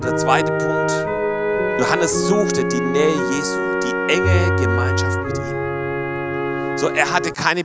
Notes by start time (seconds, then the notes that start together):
0.00 D#3 D#4 G4 A#4
1.04 G#3 G#4 B4
1.55 F#3
2.11 F3 C#4 C#5
3.14 F#3 F#4 A#4
4.22 F#2
5.23 C#3 F4 G#4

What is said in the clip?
der zweite Punkt. Johannes suchte die Nähe Jesu, die enge Gemeinschaft mit ihm. So, er hatte keine